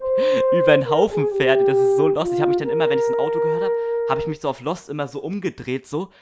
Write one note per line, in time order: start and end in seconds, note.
0.00 0.86 C5
0.86 1.08 A#4
1.10 1.30 G#4
1.30 2.19 G4
2.20 2.64 F4
2.64 4.40 A#4